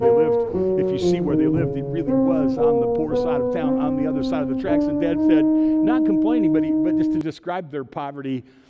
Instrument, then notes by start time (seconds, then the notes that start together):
tuba
0.00 A#3
0.53 F#3
1.01 F3
1.28 D#3
1.55 C#3
2.06 C4
2.56 A#3
3.10 B3
3.61 C4
4.67 D4
5.15 D#4